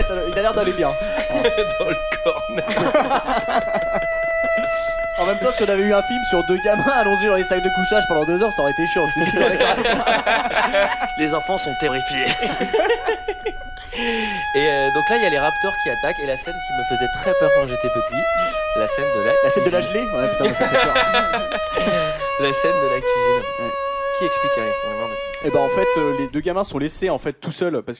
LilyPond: \new Staff \with { instrumentName = "violin" } { \time 4/4 \tempo 4 = 73 dis''1 | e''2. fis''4 | gis''4 fis''4 gis''2 | fis''1~ |
fis''4 gis''2. | fis''4 cis''8 dis''8 e''8 dis''8 cis''4 | dis''4 e''4 dis''4 cis''4 | b'8 cis''2~ cis''8 b'4 | }